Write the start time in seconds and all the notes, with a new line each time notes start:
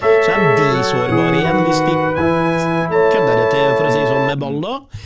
0.00 A3 A4 C#5 E5
0.35 G#3
0.70 F#3 F#5
1.09 E3 G#4
1.42 D#3 F#4 B4
2.15 E3 E4 G#5
2.89 A3 C#5 A5